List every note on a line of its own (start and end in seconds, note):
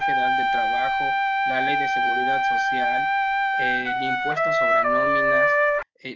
0.00 3.85 G5
3.85 4.33 F#5
4.35 4.83 E5
4.83 5.80 D5